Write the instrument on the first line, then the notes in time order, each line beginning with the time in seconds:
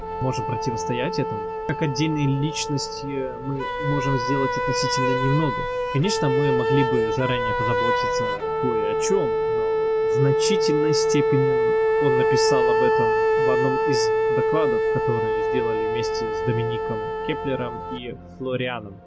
violin
0.00 A4
3.59 B4
6.02 A4
7.19 B4
8.40 A4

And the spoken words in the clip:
можем противостоять этому. Как отдельные личности мы можем сделать относительно немного. Конечно, мы могли бы заранее позаботиться кое о чем, но в значительной степени он написал об этом в одном из докладов, которые сделали вместе с Домиником Кеплером и Флорианом.